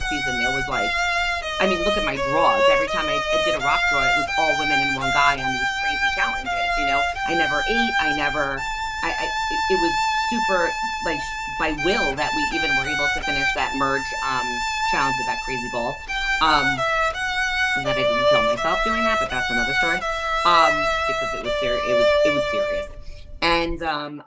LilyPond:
\new Staff \with { instrumentName = "violin" } { \time 4/4 \tempo 4 = 84 fis''4 f''4 dis''4 cis''4 | dis''4 f''4 g''4 f''8 g''8~ | g''4 f''4 g''2 | a''1~ |
a''8 g''8 a''8 g''8 fis''8 g''8 a''4~ | a''2~ a''8 g''8 fis''8 e''8 | fis''4 d''4 e''4 fis''4 | e''2 d''2 | }